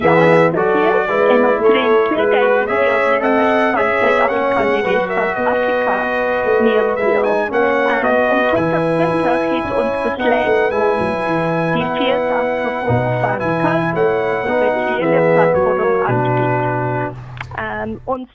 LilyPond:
<<
  \new Staff \with { instrumentName = "trumpet" } { \time 4/4 \tempo 4 = 112 e''4 d''2 cis''4 | b'4 e''4 fis''4 e''4 | fis''4. e''8 dis''2~ | dis''4 e''8 gis''8 fis''4 dis''4 |
gis''2. fis''4 | gis''2 fis''2~ | fis''4 gis''4 fis''2 | e''4 cis''4 b'2 | }
  \new Staff \with { instrumentName = "horn" } { \time 4/4 gis'4 a'4 b'4 a'4 | b'4 cis''4 dis''4 cis''4~ | cis''4 b'8 ais'8 b'2~ | b'2 cis''4 b'4~ |
b'2 cis''4 b'4~ | b'1~ | b'2 cis''4 b'8 fis'8 | gis'4 fis'2. | }
  \new Staff \with { instrumentName = "trombone" } { \time 4/4 b4 fis'4 e'2~ | e'8 fis'8 gis'4 a'4 gis'4 | cis'4 fis'2.~ | fis'4 e'8 dis'8 cis'4 fis'4 |
e'2. dis'4 | e'1 | dis'4 e'2 dis'4 | b4. ais8 d'2 | }
  \new Staff \with { instrumentName = "tuba" } { \time 4/4 e4 fis4 gis4 a4 | gis4 cis'4 c'4 cis'8 b8 | ais8 gis8 fis4 b2 | a4 gis4 ais4 b4 |
e4 e'4 cis'4 b8 a8 | gis8 fis8 e4 b2 | b,4 e4 a4 b4 | e4 fis4 b,2 | }
>>